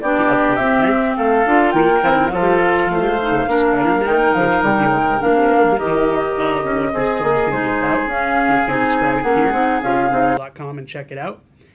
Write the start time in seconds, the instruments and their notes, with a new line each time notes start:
0.00 bassoon B3, clarinet D4, oboe G4, flute D5
0.56 bassoon C4, clarinet C4, flute E5
1.16 bassoon A3, oboe A4, flute F5
1.45 bassoon D4, clarinet F4
1.71 bassoon A#3, oboe A#4, flute G5
2.01 bassoon C4, clarinet E4
2.31 bassoon F3, clarinet F4, oboe A4, flute F5
2.88 bassoon A3, oboe C5
3.21 clarinet D#4
3.47 bassoon A#3, clarinet D4, oboe A#4
4.03 bassoon D#3, clarinet D#4, flute G5
4.33 bassoon F3, flute F5
4.62 bassoon G3, flute G5
4.90 bassoon G#3
5.18 bassoon A#3, clarinet D4, flute F5
5.77 bassoon D#3, clarinet G4, flute D#5
6.36 bassoon D#4
6.63 bassoon C#4
6.92 bassoon C4, oboe G#4, clarinet G#4
7.23 bassoon A#3
7.50 bassoon G#3, clarinet D#4, flute C5
8.06 bassoon C#4, clarinet C#4, flute F5
8.67 bassoon C4, clarinet D#4, flute G#5
9.23 bassoon A#3, clarinet C#4, flute F#5
9.52 bassoon C4, clarinet D#4
9.82 bassoon C#4, clarinet F4, flute F5
10.10 bassoon C4, clarinet D#4